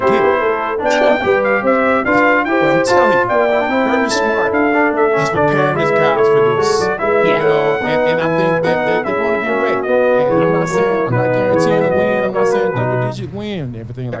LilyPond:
<<
  \new Staff \with { instrumentName = "trumpet" } { \time 4/4 \tempo 4 = 146 c''2 g''4. f''8 | e''4 f''4 g''4 a''4 | g''2 a''4 f''4 | e''4 d''4 e''4 cis''4~ |
cis''8 d''8 e''4 fis''2 | gis''4 fis''4 e''2 | dis''4 cis''2 b'4 | cis''8 dis''16 e''16 dis''4 cis''8 b'4. | }
  \new Staff \with { instrumentName = "horn" } { \time 4/4 g'4 a'4 d''4 b'4 | c''4 b'4 c''2 | d''4 c''8 ais'8 a'2~ | a'2 b'4 a'4~ |
a'4 b'4 cis''4 b'4~ | b'4. a'8 gis'4 fis'4~ | fis'4 gis'4 fis'8 e'8 dis'4 | gis'4 fis'2. | }
  \new Staff \with { instrumentName = "trombone" } { \time 4/4 e'2 d'4 g'4~ | g'4 f'4 g'4 f'4~ | f'8 e'16 d'16 e'2~ e'8 d'8~ | d'8 cis'8 d'8 fis'8 e'2 |
fis'4 e'2 dis'4 | e'4 dis'4 e'4 cis'4 | b2 ais4 b4~ | b2 ais4 dis'4 | }
  \new Staff \with { instrumentName = "tuba" } { \time 4/4 c'8 b8 a4 b4 g4 | c'4 d'4 e'4 f'4 | ais4 c'4 cis'4 d'4 | a4 d4 gis4 a4 |
gis8 fis8 gis4 a4 b4 | e4 b4 cis'4 ais4 | b4 e4 fis4 b,4 | e4 fis2 b,4 | }
>>